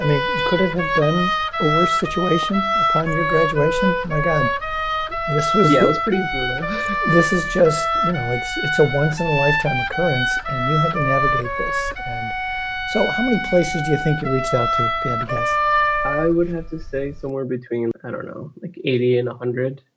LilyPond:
\new Staff \with { instrumentName = "oboe" } { \time 4/4 \tempo 4 = 118 b'4. cis''8 dis''4 e''4 | dis''4 e''4 cis''4 b'4 | cis''4 dis''4 e''2 | fis''4 d''2 e''4 |
fis''2 a''4 g''8 fis''8~ | fis''8 e''4 d''4 cis''4 fis''8~ | fis''1 | e''2 d''2 | }